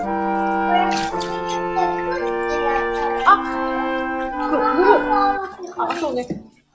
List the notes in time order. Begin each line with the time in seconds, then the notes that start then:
0.00 G3 E4 A#4 G5
1.10 F3 F4 A4 A5
2.16 A#3 D5 G5
3.24 C4 E4 C5
4.31 B3 D4 B4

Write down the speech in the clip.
これ、右手グッてやったらいいあぐママぐるママあ、そうね。